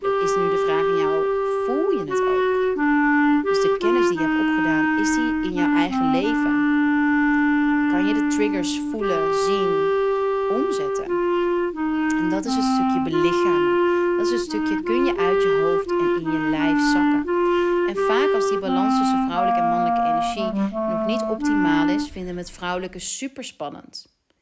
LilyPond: \new Staff \with { instrumentName = "clarinet" } { \time 4/4 \tempo 4 = 87 g'2. fis'4 | d'4 g'8 f'8 dis'2 | d'8 c'8 d'2.~ | d'4 g'2. |
f'4 dis'4 c'4 f'4~ | f'4 dis'8 f'8 g'4 f'8 dis'8 | d'4 f'4 g'4 c'4 | ais4. a16 g16 a4 d'4 | }